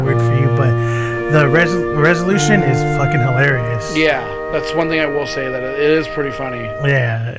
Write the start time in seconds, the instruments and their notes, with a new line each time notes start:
0.00 double bass A#2, cello A#3, viola F4, trumpet D5
1.16 double bass A#3
2.30 double bass D3, trumpet F5
3.48 double bass D#3, viola G4, trumpet D#5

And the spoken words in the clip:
weird for you, but the res- resolution is fucking hilarious. yeah. That's one thing I will say that it it is pretty funny. Yeah,